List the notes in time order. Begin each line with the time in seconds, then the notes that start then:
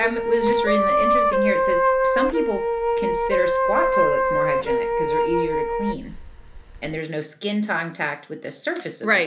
0.00 A#4
0.66 D5
1.31 C5
2.33 A#4
3.29 C5
4.65 A#4